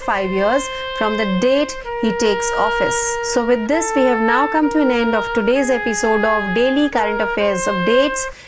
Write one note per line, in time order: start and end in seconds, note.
0.00 1.84 C5
1.84 3.69 A#4
3.70 4.61 A4
4.61 5.53 A#4
5.53 6.92 G#4
6.93 7.38 A#4
7.38 8.30 C5